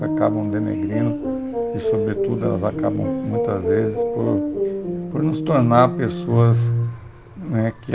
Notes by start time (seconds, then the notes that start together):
0.00 D#4
0.91 D4
1.23 C4
1.52 A#3
1.82 A3
2.14 G3
2.40 F3
2.71 D#3
3.02 C4
3.32 A#3
3.62 A3
3.94 A#3
4.22 D4
4.54 G3
4.83 F3
5.11 D#3
5.73 F3
6.30 A#2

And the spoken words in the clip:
acabam denegrindo e, sobretudo, elas acabam muitas vezes por por nos tornar pessoas né, que